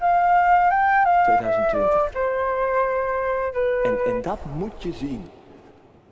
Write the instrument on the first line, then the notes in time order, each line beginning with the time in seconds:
flute
0.00 F5
0.70 G5
1.05 F5
1.43 E5
1.73 D5
2.14 C5
3.53 B4